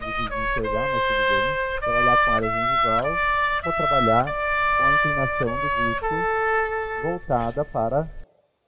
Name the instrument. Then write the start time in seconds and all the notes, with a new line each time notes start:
oboe
0.00 D#5
0.30 C#5
0.63 C5
1.81 D5
2.42 E5
3.03 D5
3.62 E5
4.25 D5
5.46 C#5
6.01 A4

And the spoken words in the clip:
difícil de enxergar, mas tudo bem. Trabalhar com área gengival, vou trabalhar com a inclinação do disco voltada para